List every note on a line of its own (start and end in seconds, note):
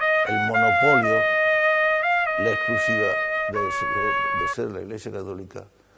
0.00 0.25 D#5
0.25 0.51 F#5
0.53 1.02 F5
1.02 2.02 D#5
2.02 2.26 F5
2.26 3.52 D#5
3.54 4.54 C#5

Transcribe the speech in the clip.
el monopolio, la exclusiva de, ser la Iglesia Católica